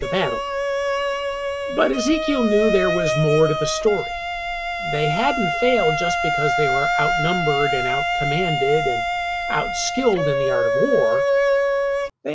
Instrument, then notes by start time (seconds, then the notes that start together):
violin
0.01 C#5
1.93 D#5
3.86 F5
10.17 C#5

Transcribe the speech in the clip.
the battle. But Ezekiel knew there was more to the story. They hadn't failed just because they were outnumbered and outcommanded and outskilled in the art of war. They